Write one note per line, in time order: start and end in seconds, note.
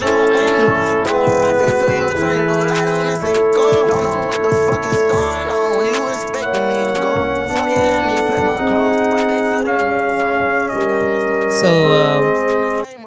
0.00 1.04 A3
0.00 1.08 C#4
0.00 1.59 E4
0.00 1.05 A4
1.04 2.11 G#3
1.04 2.15 B3
1.04 3.19 B4
1.59 2.13 F#4
2.14 3.21 E3
2.14 6.94 E4
2.14 3.21 G#4
3.20 6.41 A3
3.20 6.42 A4
3.20 6.41 C#5
6.41 7.48 A#3
6.41 7.49 C#5
6.41 9.62 F#5
6.94 7.48 C#4
7.48 8.56 B3
7.48 8.55 D4
7.48 8.04 B4
8.06 8.58 A4
8.56 9.64 C4
8.56 9.63 D#4
8.56 10.73 G#4
9.63 11.77 C#4
9.63 10.71 C#4
9.63 10.68 F5
10.68 11.81 G3
10.68 12.82 D#5
10.74 11.80 A#4
11.80 12.85 G#3
11.80 12.85 C4
11.80 12.85 G#4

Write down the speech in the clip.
your window. Throwing rocks until you turn your light on and say go. Don't know what the fuck is going on when you expecting me to go. Fuck it, let me pay my clothes. Right back to that murder zone. Fuck, I miss my So um, Shouldn't came